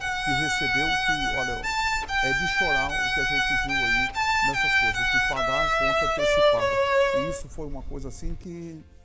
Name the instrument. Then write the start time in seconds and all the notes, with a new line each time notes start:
violin
0.00 F#5
1.63 A5
2.08 G5
2.88 F#5
3.68 G5
4.15 A5
4.53 G5
4.93 F#5
5.36 E5
6.18 D5
6.59 C#5